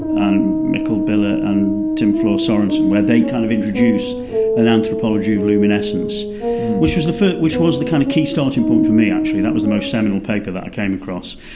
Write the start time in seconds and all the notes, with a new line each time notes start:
0.00 D#4
2.12 E4
2.68 D#4
3.20 C#4
3.75 B3
4.30 A3
5.35 G#3
6.40 A#3
7.52 B3
8.05 C#4
8.57 D#4
9.63 C#4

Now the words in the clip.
and Mikkel Bille and Tim Flohr Sorensen, where they kind of introduce an anthropology of luminescence, mm. which was the first, which was the kind of key starting point for me. Actually, that was the most seminal paper that I came across.